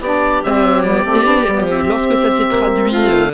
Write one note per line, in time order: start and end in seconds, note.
0.00 0.41 B3
0.00 0.45 D4
0.00 2.91 G4
0.00 0.43 D5
0.43 0.84 C4
0.43 0.86 C4
0.43 0.82 E5
0.82 1.05 G3
0.82 1.06 B3
0.82 1.65 D5
1.05 1.24 A3
1.05 1.23 C4
1.23 1.45 B3
1.23 1.44 D4
1.47 1.67 G3
1.47 1.68 B3
1.67 2.49 C4
1.67 3.29 C4
1.67 2.92 E5
2.49 2.90 A#3
2.91 3.29 A3
2.91 3.29 F4
2.91 3.29 F5